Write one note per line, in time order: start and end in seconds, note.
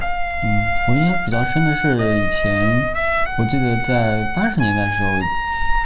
0.00 1.30 F5
1.31 1.96 F#5
1.97 2.94 D#5
2.94 3.25 E5
3.25 4.56 F#5
4.58 5.21 G#5
5.21 5.85 A#5